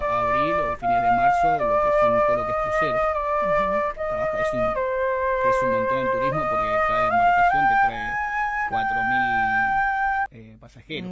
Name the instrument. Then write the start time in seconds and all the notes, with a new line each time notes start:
flute
0.00 D5
0.81 F5
1.59 D5
2.35 D#5
3.13 D5
3.96 D#5
4.75 C5
6.32 D#5
7.10 F5
7.49 G5
7.91 G#5
8.70 G5